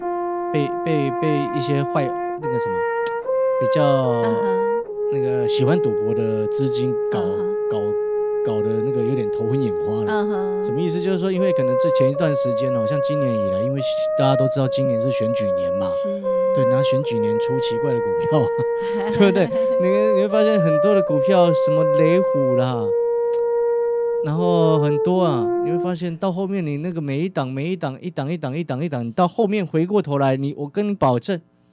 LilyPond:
\new Staff \with { instrumentName = "horn" } { \time 4/4 \tempo 4 = 74 f'2. ais'4 | c''4 ais'4 gis'2~ | gis'1~ | gis'2 c''4 cis''4~ |
cis''4 dis''4 cis''2 | c''4 ais'2. | c''4 d''4 c''2 | ais'2 a'4 f'4 | }